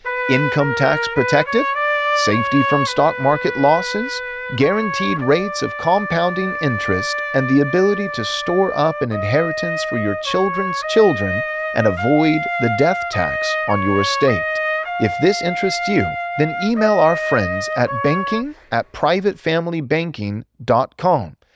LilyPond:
\new Staff \with { instrumentName = "trumpet" } { \time 4/4 \tempo 4 = 104 b'4 ais'4 b'8 cis''8 d''4 | cis''4 b'2. | cis''4 d''2.~ | d''2.~ d''8. dis''16~ |
dis''4.~ dis''16 cis''4 dis''4~ dis''16~ | dis''8. f''2 dis''4 cis''16~ | cis''8. dis''4 f''2~ f''16~ | f''4 dis''2 cis''4 | }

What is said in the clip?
Income tax protected, safety from stock market losses, guaranteed rates of compounding interest, and the ability to store up an inheritance for your children's children and avoid the death tax on your estate. If this interests you, then email our friends at banking at privatefamilybanking.com.